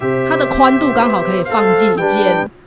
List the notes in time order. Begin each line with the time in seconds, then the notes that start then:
0.00 C3 G4 C5 E5
0.48 C4
0.99 B3
1.44 A3 A4 F5
1.96 G3 D4 B4 G5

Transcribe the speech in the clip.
它的宽度刚好可以放进一件